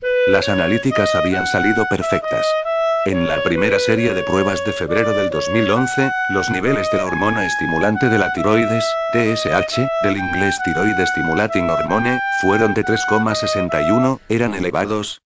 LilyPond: \new Staff \with { instrumentName = "clarinet" } { \time 4/4 \tempo 4 = 136 b'4 cis''4 dis''4 fis''4~ | fis''8 e''8 dis''4 e''4 cis''4 | b'4 cis''2 d''4 | cis''4 fis''2 dis''4 |
gis''2 fis''4 e''4~ | e''4 dis''4 e''4 g''4 | fis''2 e''4 g''4~ | g''4 fis''4 dis''4 e''4 | }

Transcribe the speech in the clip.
Las analíticas habían salido perfectas. En la primera serie de pruebas de febrero del 2011, los niveles de la hormona estimulante de la tiroides, TSH, del inglés Thyroid Stimulating Hormone, fueron de 3,61, eran elevados,